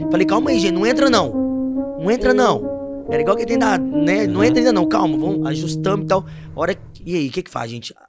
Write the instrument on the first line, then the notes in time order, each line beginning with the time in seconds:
tuba
0.00 D#4
0.46 E4
0.88 D#4
1.12 C#4
1.32 C4
1.75 C#4
2.18 G#3
2.61 C#4
3.08 A#3
3.50 C4
3.92 D4
4.37 D#4
5.23 D#3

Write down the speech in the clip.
Falei, calma aí, gente, não entra não. Não entra não. Era igual que tem da, né? Não Aham. entra ainda não, calma, vamos ajustando e tal. Hora E aí, o que que faz, gente?